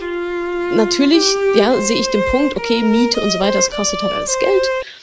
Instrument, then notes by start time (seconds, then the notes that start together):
violin
0.00 F4
1.12 G4
1.69 C5
2.57 A#4
3.14 D#5
3.41 C5
3.71 D5
4.27 C5